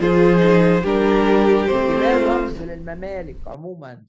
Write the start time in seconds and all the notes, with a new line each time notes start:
0.00 F3 F4 G#4 C5
0.37 D#4
0.83 G3 D4 G4 A#4
1.66 A3 C4 C5
2.10 F4